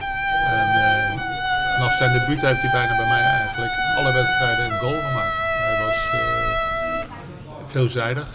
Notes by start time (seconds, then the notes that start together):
0.00 G5
1.17 F#5
2.36 G5
3.53 F#5
4.69 E5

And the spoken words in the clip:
En vanaf zijn debuut heeft hij bijna bij mij eigenlijk alle wedstrijden een goal gemaakt. Hij was veelzijdig.